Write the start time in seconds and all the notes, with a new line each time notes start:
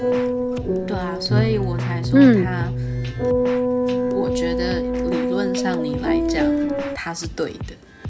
0.00 B3
0.66 F#3
1.29 B2
3.19 B3
6.04 E4
6.37 D4
6.67 C#4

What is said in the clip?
对啊，所以我才说嗯他，我觉得理论上你来讲他是对的，